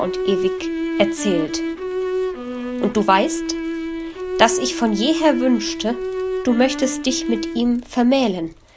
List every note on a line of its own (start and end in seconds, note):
0.00 0.59 F#4
0.60 1.16 E4
1.16 1.46 D4
1.47 1.77 E4
1.77 2.34 F#4
2.34 2.93 B3
2.95 4.13 E4
4.15 4.70 F#4
4.70 5.87 E4
5.89 6.46 F#4
6.46 7.05 D4
7.07 7.66 E4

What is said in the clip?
und ewig, erzählt. Und du weißt, dass ich von jeher wünschte, du möchtest dich mit ihm vermählen,